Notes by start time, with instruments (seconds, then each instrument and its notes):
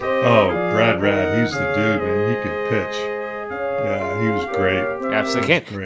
0.00 tuba C4, trombone G4, horn C5, trumpet D#5
0.48 tuba F3, trombone G#4, horn D5, trumpet F5
0.99 tuba D#3, trombone A#4, horn D#5, trumpet F#5
1.51 tuba C#3, trombone G#4, horn C#5, trumpet F5
1.98 tuba G#3, horn C5, trumpet D#5
3.49 tuba C#4, horn C#5, trumpet F5
3.99 trombone F4, horn G#4
4.47 tuba A#3, trombone G4, horn C#5
4.99 tuba C4, horn C5, trumpet E5
5.25 horn A#4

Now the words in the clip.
oh, Brad Rad, he's the dude, man. He can pitch. Yeah, he was great. Absolutely, was great.